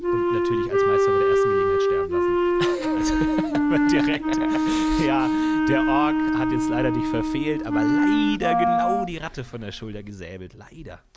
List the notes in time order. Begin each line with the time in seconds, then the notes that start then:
0.00 F4
0.70 G4
2.08 F4
2.78 D#4
3.48 D4
4.19 D#4
7.67 D4
8.38 A#3